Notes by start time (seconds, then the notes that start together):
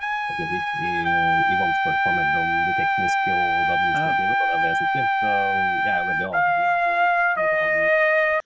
0.00 G#5
1.04 G5
6.32 F5
7.36 D#5